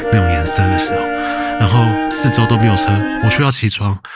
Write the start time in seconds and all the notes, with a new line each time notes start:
0.00 A#3 D4 A#4 F5
0.43 D#4 G5
0.84 A#3 D4 F5
1.73 D#4 G5
2.10 F4 G#5
2.17 D4
2.54 C#4 D#4 G5
2.96 C4 C5 G#5
3.20 F4 D5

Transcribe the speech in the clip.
那种颜色的时候，然后四周都没有车，我却要起床